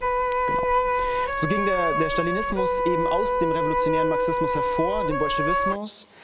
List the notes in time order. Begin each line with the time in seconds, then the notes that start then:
0.00 B4
1.26 C#5
2.55 B4
5.10 C#5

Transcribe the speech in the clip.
Genau. So ging der, der, Stalinismus eben aus dem revolutionären Marxismus hervor, dem Bolschewismus,